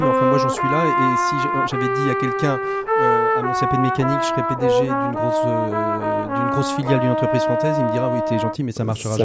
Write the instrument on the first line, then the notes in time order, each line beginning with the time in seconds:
trombone
0.00 C4
0.57 F4
1.71 G4
2.86 A4
3.43 F#4
4.01 E4
4.59 B3
4.86 C#4
5.14 D#4
5.71 E4
6.00 D#4
6.27 C#4
6.86 D#4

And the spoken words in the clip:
mais enfin moi j'en suis là, et si j'avais dit à quelqu'un euh, à mon CP de mécanique, je serais PDG d'une grosse euh, d'une grosse filiale d'une entreprise française, il me dira oui t'es gentil, mais ça marchera jamais.